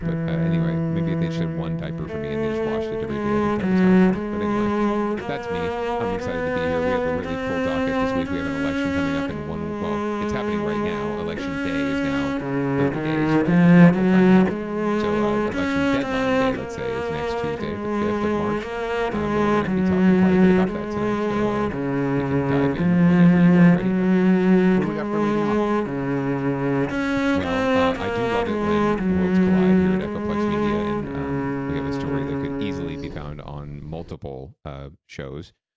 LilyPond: \new Staff \with { instrumentName = "cello" } { \time 4/4 \tempo 4 = 58 e2 a4 gis8 fis8 | gis4 ais4 b4 c'4 | cis'4 gis2 cis'4 | cis8 dis8 f8 fis8 gis4 cis'8 c'8 |
ais4 gis4 ais8 gis8 fis4 | gis4 cis4 f4 fis4 | gis4 cis4 cis'8 c'8 ais8 gis8 | fis4 gis4 cis2 | }